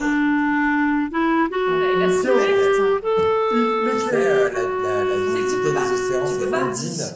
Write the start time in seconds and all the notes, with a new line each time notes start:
0.00 D4
1.11 E4
1.49 F#4
2.25 G4
3.02 A4
4.12 G4
4.51 F#4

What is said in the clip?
me dis. Oh Ah, là, il a. Putain. Il Tu sais, euh, la, la, la visibilité peux pas- des océans, c'est ondine,